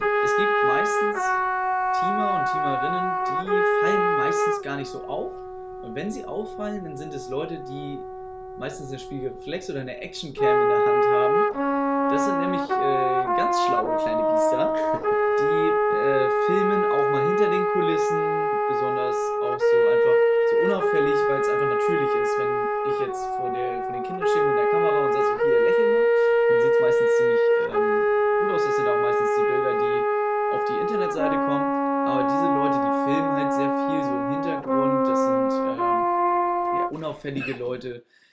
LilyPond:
\new Staff \with { instrumentName = "trombone" } { \time 4/4 \tempo 4 = 52 gis'4 fis'2 gis'4 | fis'1~ | fis'4 gis'4 cis'4 fis'8 f'8 | dis'4 gis'2.~ |
gis'4 ais'4 gis'2 | fis'4 gis'4 ais'2 | gis'2. cis'4~ | cis'2 c'4 f'4 | }